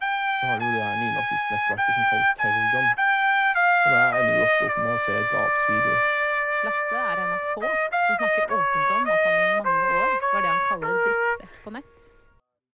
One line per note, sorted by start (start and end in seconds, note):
0.00 0.58 G5
0.59 1.76 G#5
1.77 2.35 G5
2.38 2.96 G#5
2.97 3.55 G5
3.55 4.12 F5
4.12 4.68 D#5
4.68 7.59 D5
7.60 7.89 D#5
7.91 8.18 F5
8.18 8.47 D#5
8.49 9.05 C#5
9.05 9.63 D#5
9.64 10.20 C5
10.20 10.78 C#5
10.82 11.40 A#4